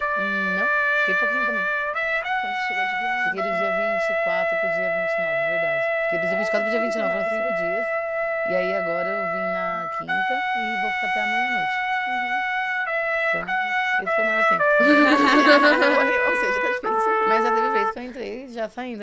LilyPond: \new Staff \with { instrumentName = "trumpet" } { \time 4/4 \tempo 4 = 107 d''2.~ d''8 e''8 | fis''2 e''2~ | e''1~ | e''1~ |
e''2 fis''2~ | fis''2. e''4 | fis''4 e''4 d''4 cis''4 | b'2 a'2 | }